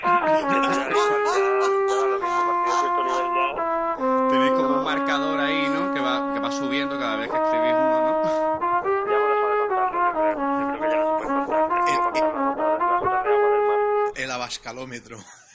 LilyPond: \new Staff \with { instrumentName = "trombone" } { \time 4/4 \tempo 4 = 136 f'8 dis'8 cis'4 gis'4 g'4~ | g'4 f'2. | e'4 c'2 cis'4~ | cis'1~ |
cis'8 dis'2. f'8 | g'8 gis'4. fis'8 f'8 dis'8 cis'8~ | cis'8 dis'4 cis'8 dis'8 f'4 dis'8 | cis'8 dis'8 f'8 fis'8 gis'2 | }